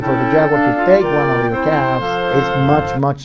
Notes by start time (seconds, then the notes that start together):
0.00 C#4 E4 A4 G5
0.49 D4 F5
0.76 F4
0.99 A#3 D5 G5
1.49 C4 E4 C5
1.99 F3 A4 F5